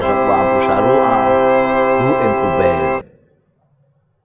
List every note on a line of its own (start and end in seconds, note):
0.00 3.01 C3
0.00 3.00 E4
0.00 3.00 G4
0.00 3.00 C5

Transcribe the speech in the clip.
sapa Abu Saru'a. Hu ing Khubaib.